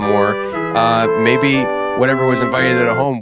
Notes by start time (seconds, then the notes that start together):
0.00 G3 G4 B4 D5
0.51 E3 G#4 E5
0.73 D5
1.01 A3 E4 A4 C5
1.52 B3 D4 G4 D5
2.03 C4 E5
2.52 F3 A4 F5